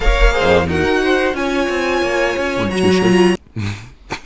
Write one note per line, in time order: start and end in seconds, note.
0.00 0.66 A#3
0.00 0.31 A#4
0.00 0.33 C#5
0.00 0.68 F5
0.31 0.65 G#4
0.31 0.66 C5
0.66 1.33 D#4
0.66 1.33 F#4
0.66 1.01 A#4
0.66 1.35 F#5
1.03 1.36 C5
1.33 1.67 C#4
1.33 2.68 F4
1.33 3.35 C#5
1.33 2.70 G#5
1.69 2.02 C4
2.02 2.35 A#3
2.37 2.69 C#4
2.69 3.35 F#3
2.69 3.02 F#4
2.69 3.35 A#5
3.02 3.35 F4